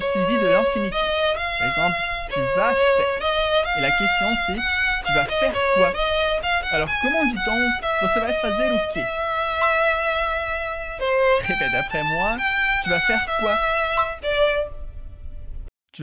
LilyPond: \new Staff \with { instrumentName = "violin" } { \time 4/4 \tempo 4 = 131 cis''2 dis''4 f''4~ | f''4 cis''2 dis''4 | f''2 fis''4 f''8 dis''8 | cis''4 dis''4 f''8 fis''8 gis''4 |
fis''4 e''4 dis''4. e''8~ | e''1 | c''4 g''4 a''4 g''4 | fis''4 e''2 d''4 | }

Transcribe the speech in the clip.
suivi de l'infinitif. Par exemple, tu vas faire. Et la question c'est, tu vas faire quoi? Alors comment dit-on Você vai fazer o quê? Répète après moi, tu vas faire quoi? Tu